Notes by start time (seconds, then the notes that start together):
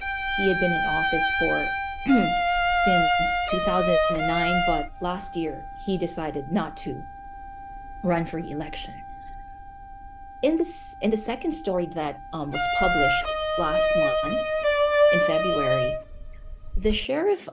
0.00 G5
2.08 F5
3.48 D#5
4.18 F5
4.88 G5
12.54 F5
13.24 D#5
14.63 D5
15.32 D#5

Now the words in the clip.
He had been in office for since 2009 but last year he decided not to run for election in this in the second story that um, was published last month in February, the sheriff